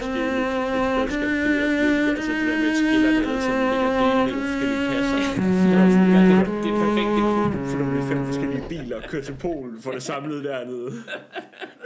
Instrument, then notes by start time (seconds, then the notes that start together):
cello
0.00 C4
1.09 D4
2.16 D#4
3.23 C4
4.29 C#4
5.38 F#3
6.45 G#3
7.53 C#3